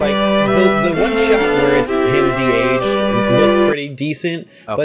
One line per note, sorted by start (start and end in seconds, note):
0.00 0.92 G3
0.00 0.94 G4
0.00 0.94 B4
0.00 0.46 D5
0.46 0.92 E5
0.92 1.40 A3
0.92 1.39 C4
0.92 1.86 A4
0.92 1.86 F5
1.39 1.86 B3
1.39 1.86 D4
1.86 2.80 C4
1.86 2.10 E4
1.86 2.33 G4
1.86 2.79 E5
2.10 2.33 F4
2.33 3.27 G4
2.33 2.81 C5
2.79 3.73 G3
2.79 3.73 B4
2.79 3.73 D5
3.28 3.73 F4